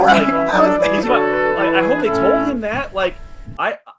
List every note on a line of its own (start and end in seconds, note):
0.00 0.27 G3
0.00 0.51 C#4
0.00 0.53 E4
0.00 0.51 E5
0.27 0.52 E3
0.51 0.77 F#3
0.51 0.80 D4
0.51 0.78 A4
0.51 1.02 D5
0.77 1.02 E3
0.77 1.04 E4
0.77 1.02 G#4
1.02 1.55 D3
1.02 1.54 F#4
1.02 1.78 A4
1.02 1.30 C#5
1.30 2.04 B4
1.54 2.06 E3
1.54 1.92 E4
1.80 2.04 G#4
1.92 2.05 D4
2.04 2.56 A2
2.04 2.57 C#4
2.04 2.55 E4
2.04 2.55 A4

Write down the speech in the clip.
know, right? Like, I was he's about, like, I hope they told him that. Like, I,